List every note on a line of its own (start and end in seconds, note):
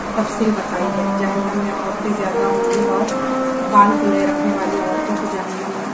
0.02 0.78 G#3
0.78 1.53 G3
1.53 2.30 G#3
2.31 3.07 A#3
3.07 3.84 C4
3.87 4.60 D4
4.60 5.37 D#4